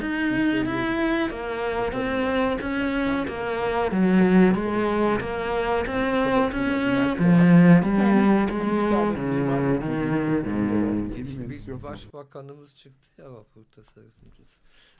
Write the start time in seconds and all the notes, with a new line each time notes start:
0.00 D#4
0.65 E4
1.30 A#3
1.92 C4
2.61 C#4
3.27 A#3
3.91 F#3
4.54 G#3
5.20 A#3
5.86 C4
6.52 C#4
7.19 F3
7.82 G3
8.50 G#3
9.15 C#3
9.80 D#3
10.44 G#2